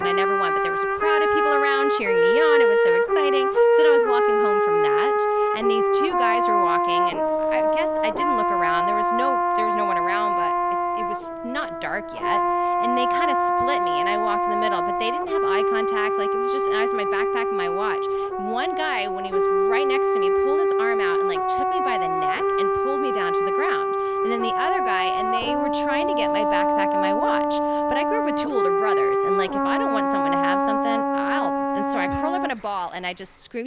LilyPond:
\new Staff \with { instrumentName = "trombone" } { \time 4/4 \tempo 4 = 59 g'4 gis'4 ais'4 g'8 ais'8 | gis'4. g'8 f'4 dis'4 | f'2. e'4 | f'2. g'4~ |
g'2 fis'4 g'4~ | g'4 fis'4 g'2 | fis'4 d'2. | g'4 cis'2. | }